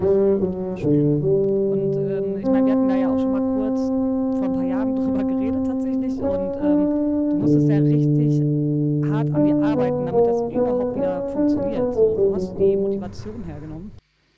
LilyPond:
\new Staff \with { instrumentName = "tuba" } { \time 4/4 \tempo 4 = 148 g4 fis4 d4 g4~ | g2 c'2~ | c'1~ | c'2.~ c'16 cis'8.~ |
cis'16 d'2 d4.~ d16~ | d2. d'4 | b4 ais4 b4 cis'4 | d'8 cis'8 b8 a8 g8 fis8 g4 | }